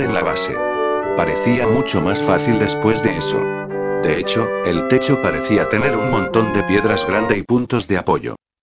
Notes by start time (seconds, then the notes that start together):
0.00 F#3 C#4 A#4 F#5
0.28 E5
0.52 B3 D4 F#4 D5
0.74 A3
1.02 G3 B4 E5
1.58 A3 C#4 A4
2.08 D3 D4 F#5
3.16 G3 G4 B4
3.69 B3 D4 G4
4.20 G4 B4 D5
4.71 C4 C5 E5
5.52 A#3
5.77 G#3 C4 F5
6.06 G3
6.30 F3 F4 G#5
6.85 A#3 C#5 G5
7.11 A#5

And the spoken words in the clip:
en la base. Parecía mucho más fácil después de eso. De hecho, el techo parecía tener un montón de piedras grande y puntos de apoyo.